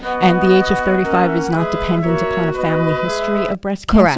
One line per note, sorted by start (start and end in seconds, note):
0.00 1.01 B3
0.00 1.02 B3
0.00 1.50 F#4
0.00 1.26 D#5
1.01 1.53 A#3
1.01 1.52 C#4
1.26 1.39 E5
1.41 1.52 F#5
1.50 2.03 G#3
1.50 2.04 G#4
1.50 2.00 B4
1.50 2.53 E5
2.01 2.54 A#3
2.01 3.04 F#4
2.01 2.52 C#5
2.53 3.03 B3
2.53 3.54 B4
2.53 3.05 D#5
3.03 3.53 G#3
3.03 3.54 G#4
3.03 3.55 E5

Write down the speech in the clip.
And the age of 35 is not dependent upon a family history of breast Correct.